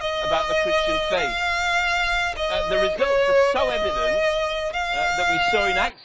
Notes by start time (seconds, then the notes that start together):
0.00 D#5
1.17 F5
2.36 D#5
2.98 C#5
3.55 D#5
4.73 F5